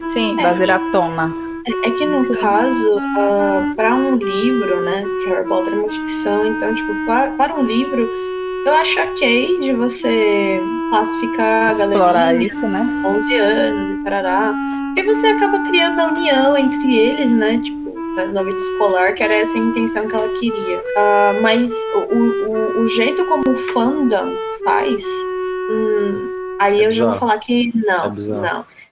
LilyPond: \new Staff \with { instrumentName = "clarinet" } { \time 4/4 \tempo 4 = 72 e'2 fis'4 e'8 cis'8 | d'8 fis'8 g'4 fis'8 e'8 dis'4~ | dis'4 fis'2. | e'2. d'4~ |
d'4 cis'4 d'2~ | d'4. e'8 fis'4 e'4 | fis'8 a'8 b'4 a'8 g'8 fis'4~ | fis'4 a'8 g'8 fis'2 | }